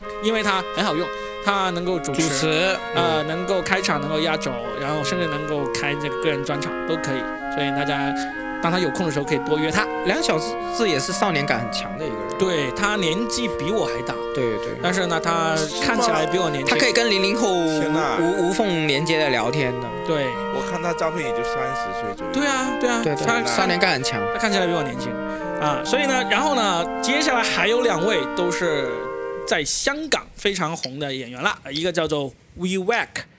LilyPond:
<<
  \new Staff \with { instrumentName = "flute" } { \time 4/4 \tempo 4 = 65 dis''2 f''2 | dis''2 cis''4 dis''4 | f''8 fis''8 gis''4 fis''4 f''4 | dis''2 d''2 |
dis''4 f''4 d''4 g''4~ | g''8 a''8 ais''2 f''4 | gis''4 g''4 f''4 dis''8 d''8 | g''4 f''8 dis''8 d''4 c''4 | }
  \new Staff \with { instrumentName = "oboe" } { \time 4/4 c''2 cis''2~ | cis''4 c''4 ais'4 gis'4~ | gis'2 ais'8 c''8 cis''4~ | cis''4 c''4 ais'2~ |
ais'4 c''4 ais'2~ | ais'4 dis''2 d''4 | c''4 ais'8 c''8 d''8 c''8 ais'8 a'8 | ais'4 c''4 ais'2 | }
  \new Staff \with { instrumentName = "clarinet" } { \time 4/4 gis'2. ais'4~ | ais'4 gis'4 f'8 fis'8 f'8 dis'8 | cis'4 dis'4 cis'8 dis'8 f'4 | ais4 f'2. |
g'4 f'2 dis'4~ | dis'8 f'8 g'8 gis'8 ais'2 | dis'8 f'8 g'8 a'8 ais'4 dis'4~ | dis'8 d'8 c'4 d'4 g'4 | }
  \new Staff \with { instrumentName = "bassoon" } { \time 4/4 gis2 cis'8 c'8 ais8 gis8 | g4 gis4 ais4 c'4 | cis'4 c'4 ais4. gis8 | g4 a4 ais2 |
a8 g8 a4 ais4 dis4 | dis'4 dis8 f8 g8 gis8 ais4 | c'8 d'8 dis'4 ais8 a8 g8 f8 | g4 a4 ais4 dis4 | }
>>